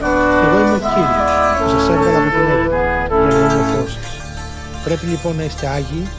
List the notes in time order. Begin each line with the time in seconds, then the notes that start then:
0.00 B3 D4 F#4 D5
0.79 G#3 B3 E4 E5
1.18 D5
1.54 A3 C#4 C#5
1.92 A4
2.10 D4
2.31 E3 E4 B4
2.70 B3 G#4
3.08 A3 C#4 E4 A4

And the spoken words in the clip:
Εγώ είμαι ο κύριος που σας έβγαλα από την Αίγυπτο, για να είμαι ο Θεός σας. Πρέπει λοιπόν να είστε άγιοι,